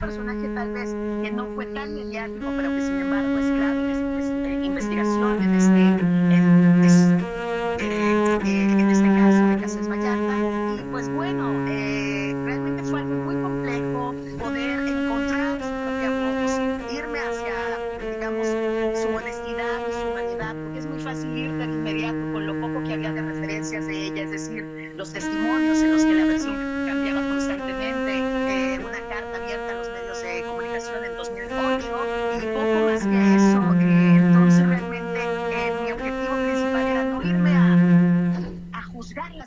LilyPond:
\new Staff \with { instrumentName = "cello" } { \time 4/4 \tempo 4 = 50 gis2 cis'2 | gis8 fis8 f4 ais8 gis8 g4 | gis4 cis2. | cis'4 c'4 ais4 a4 |
ais4 dis2.~ | dis4 dis'4 cis'4 c'4 | ais2~ ais16 c'16 ais8 a8 g8 | f4 ais4 c'4 f4 | }